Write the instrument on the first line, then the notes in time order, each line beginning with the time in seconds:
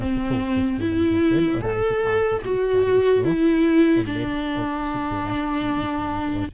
viola
0.00 C4
0.80 E4
1.61 A4
2.45 F#4
3.24 E4
4.05 D4